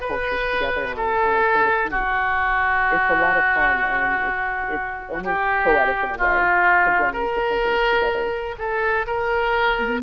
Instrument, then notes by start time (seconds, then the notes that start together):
oboe
0.00 B4
0.96 A4
1.90 F#4
5.24 G4
6.18 F4
7.13 A#4
8.58 A4
9.06 A#4